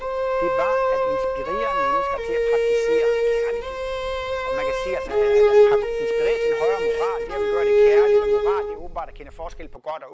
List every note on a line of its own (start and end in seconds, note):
0.00 1.45 C5
1.45 2.17 C#5
2.17 3.62 A#4
3.62 5.08 C5
5.10 5.82 G#4
5.82 7.28 A#4
7.29 8.75 G#4